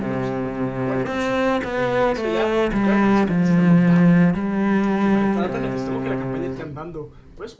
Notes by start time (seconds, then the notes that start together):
0.00 C3
1.06 C4
1.64 B3
2.16 A3
2.73 G3
3.28 F3
4.33 G3
5.47 C3